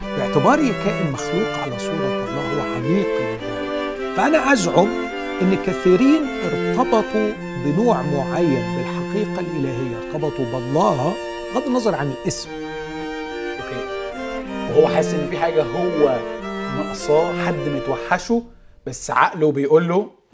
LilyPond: <<
  \new Staff \with { instrumentName = "violin" } { \time 4/4 \tempo 4 = 106 d''4 e''4 f''4 d''4 | e''4 c''4 d''4 e''4 | f''2 e''4 f''4 | g''4 a''2.~ |
a''2 ais''2~ | ais''2 g''2~ | g''4 f''8 dis''8 d''8 dis''8 d''4~ | d''4 e''4 f''4 d''4 | }
  \new Staff \with { instrumentName = "violin" } { \time 4/4 b'4 cis''4 d''4 b'4~ | b'4 a'4 g'2 | f'4 g'2 a'4 | ais'8 c''2.~ c''8~ |
c''2 d''2~ | d''2 ais'2 | dis''8 d''8 c''8 ais'8 a'4 ais'4~ | ais'2 c''4. ais'8 | }
  \new Staff \with { instrumentName = "viola" } { \time 4/4 g'2 a'4 g'4 | e'2 d'4 c'8 b8 | c'4 d'4 c'4. f'8~ | f'8 e'8 f'2.~ |
f'1~ | f'2 dis'4. f'8 | g'4 c'4 f'2~ | f'4 g'4 f'2 | }
  \new Staff \with { instrumentName = "cello" } { \time 4/4 g4 e4 d4 g4 | gis4 a4 b4 c'4 | a4 b4 c'4 a8 f8 | c'4 f2.~ |
f4 cis'8 c'8 ais2~ | ais2 dis4 dis'8 d'8 | c'8 ais8 a8 g8 f4 ais4 | gis8 a8 g4 a8 f8 ais4 | }
>>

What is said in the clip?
باعتباره كائن مخلوق على صورة الله هو عميق للغاية. فأنا أزعم إن كثيرين ارتبطوا بنوع معين بالحقيقة الإلهية. ارتبطوا بالله بغض النظر عن الاسم. okay. وهو حاسس ان في حاجة هو ناقصاه حد متوحشه بس عقله بيقول له